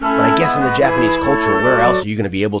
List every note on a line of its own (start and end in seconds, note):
0.00 0.41 A3
0.00 0.38 C#4
0.00 0.59 E4
0.00 0.39 A4
0.38 0.81 G#3
0.38 0.78 B3
0.38 1.21 B4
0.59 0.80 F#4
0.80 1.21 E3
0.80 1.61 E4
0.80 1.21 G#4
1.21 1.65 A3
1.21 2.03 A4
1.21 1.61 C#5
1.61 1.83 G#3
1.61 2.02 F#4
1.61 2.02 D5
1.83 2.03 F#3